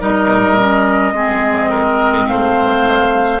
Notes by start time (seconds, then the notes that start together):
0.00 G3 D#4 A#4 D#5
0.57 C#4
1.12 G#3 C4 G#4
1.70 A#4
2.27 A3 C5 F5